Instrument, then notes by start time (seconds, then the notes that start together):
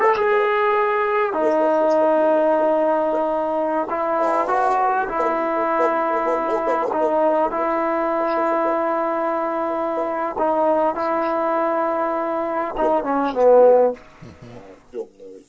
trombone
0.00 A4
0.16 G#4
1.33 D#4
3.89 E4
4.48 F#4
5.08 E4
6.92 D#4
7.51 E4
10.38 D#4
10.95 E4
12.77 D#4
13.03 C#4
13.33 B3